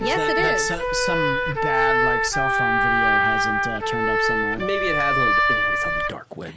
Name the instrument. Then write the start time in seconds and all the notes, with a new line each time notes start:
oboe
0.00 A4
0.78 B4
1.55 A4
2.31 G4
3.80 A4
4.59 D5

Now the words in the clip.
is Yes, that, it that is. so- some bad like cell phone video hasn't uh, turned up somewhere. maybe it has on. Maybe it's on the dark web.